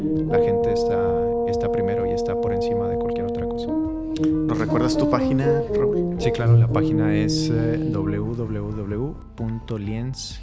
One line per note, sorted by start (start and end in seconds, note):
0.00 0.25 D#3
0.29 3.67 A#3
3.67 4.16 D#4
4.16 4.67 D#3
4.68 4.93 D#4
4.94 5.15 D4
5.15 5.41 C4
5.43 5.68 A#3
5.68 5.92 G#3
5.92 6.17 F3
6.20 6.44 A#3
6.44 6.69 A#2
6.70 8.21 D#3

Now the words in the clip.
la gente está, está primero y está por encima de cualquier otra cosa. ¿Nos recuerdas tu página, Raúl? Sí, claro, la página es eh, www.liens.mx,